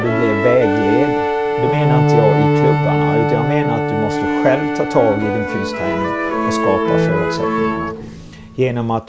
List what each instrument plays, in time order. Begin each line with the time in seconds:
0.00 double bass C#4, saxophone E4, violin A4, trumpet E5
0.56 saxophone D4, double bass D4, trumpet F#5
1.66 double bass D3
4.13 double bass D4
4.92 double bass C#4
5.20 double bass B3, violin B4
5.48 double bass A3
5.72 double bass G#3, saxophone E4, trumpet E5
6.03 trumpet D5
6.30 double bass A3, trumpet C#5
6.60 violin A4
6.86 double bass E3, trumpet B4
7.11 violin G#4
7.37 double bass A3, violin A4, trumpet C#5